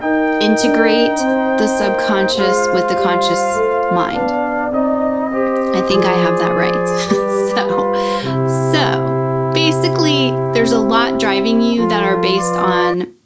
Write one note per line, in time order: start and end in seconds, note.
0.00 0.59 D#4
0.00 2.35 D#4
0.00 1.17 A#4
0.00 2.35 G5
0.62 1.18 D4
1.17 1.77 C4
1.17 4.12 C5
1.80 2.36 A#3
2.36 2.95 G#3
2.36 4.13 F4
2.36 4.73 F5
2.95 3.53 G3
3.53 4.12 A3
4.13 4.70 B3
4.13 4.72 D4
4.13 5.31 D5
4.70 5.88 C4
4.70 5.31 D#4
4.70 5.89 D#5
5.31 5.91 G4
5.31 7.07 C5
5.89 7.07 F3
5.89 7.07 G#4
5.89 7.66 D5
7.07 8.22 G3
7.07 7.66 G4
7.07 8.21 B4
7.66 8.23 F4
7.66 12.36 C5
8.21 10.58 C3
8.21 11.76 E4
8.21 11.74 G4
10.59 11.76 C4
11.76 12.94 F3
11.76 12.94 F4
11.76 12.35 A4
12.36 12.94 B4
12.36 12.94 D5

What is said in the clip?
integrate the subconscious with the conscious mind. I think I have that right. so, so basically there's a lot driving you that are based on